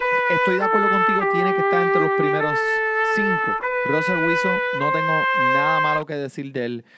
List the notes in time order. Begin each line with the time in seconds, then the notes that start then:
0.00 B4
0.61 A4
1.20 G4
2.39 A4
3.62 B4
4.79 C5